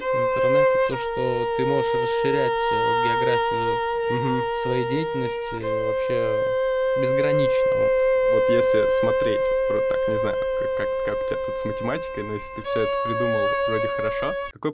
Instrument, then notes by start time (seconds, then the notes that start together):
violin
0.00 C5
0.91 A#4
5.62 C5
12.64 C#5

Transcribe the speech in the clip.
интернета то, что ты можешь расширять э, географию Мгм. своей деятельности вообще безгранично. Вот. Вот если смотреть, вот, так, не знаю, как, как, как у тебя тут с математикой, но если ты все это придумал вроде хорошо, какой